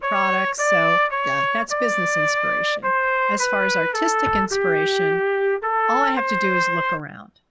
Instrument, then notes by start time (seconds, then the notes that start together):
trumpet
0.01 C#5
0.58 D5
1.10 C#5
1.69 D5
2.82 C5
3.38 B4
3.93 A4
4.50 G4
5.62 A4
6.16 C5